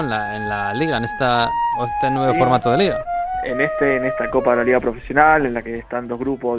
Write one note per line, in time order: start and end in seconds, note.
0.00 1.29 G#5
1.32 1.73 A#5
1.73 2.15 G#5
2.15 2.58 F#5
2.61 2.81 F5
2.81 3.03 D#5
3.04 3.24 F5
3.24 3.46 F#5
3.47 4.33 D#5
4.36 4.79 C#5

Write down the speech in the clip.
En la, en la liga, en esta, este nuevo Sí. formato de liga. En este en esta Copa de la Liga Profesional, en la que están dos grupos